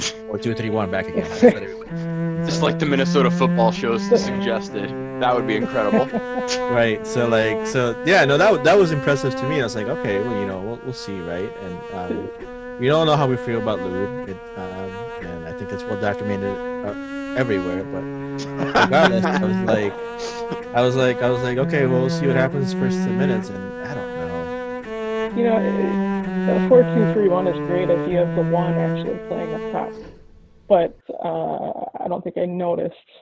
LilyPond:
\new Staff \with { instrumentName = "cello" } { \time 4/4 \tempo 4 = 64 a2 e4 f4 | g4 c4 c'8 b8. a8.~ | a16 b4 c'4 b4 ais8.~ | ais4~ ais16 b2 ais8.~ |
ais16 b4.~ b16 cis'4 cis4 | fis4 ais4 b4 e4 | fis4 b4. a8 g4 | fis8 e8 d4 e4 a4 | }